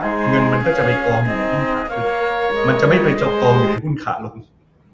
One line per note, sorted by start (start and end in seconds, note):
0.00 0.61 G#3
0.00 0.61 D#4
0.00 1.90 G#4
0.00 0.61 C5
0.61 1.24 C#4
0.61 1.24 F5
1.25 1.86 C4
1.25 1.89 D#4
1.25 1.88 D#5
1.86 2.49 A#3
1.86 3.16 A#4
1.86 3.16 C#5
1.86 2.52 F5
2.51 2.83 G#3
2.51 3.78 D#5
2.85 3.16 G3
3.16 3.78 G#3
3.16 3.46 G#4
3.16 3.78 C5
3.46 3.78 G4